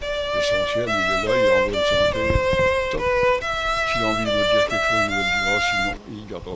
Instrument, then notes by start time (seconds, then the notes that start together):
violin
0.01 D5
0.86 E5
1.26 C5
1.73 D5
2.12 C5
2.98 B4
3.41 E5
4.25 D5
4.69 E5
5.08 F5